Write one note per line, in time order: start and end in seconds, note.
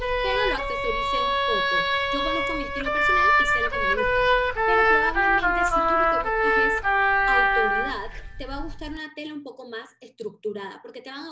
0.00 0.57 B4
0.57 2.83 C#5
2.84 3.69 D5
3.71 3.96 C#5
3.96 4.53 B4
4.55 5.12 A4
5.14 5.42 G4
5.42 5.70 F4
5.70 6.24 E4
6.24 6.80 A4
6.83 7.96 G4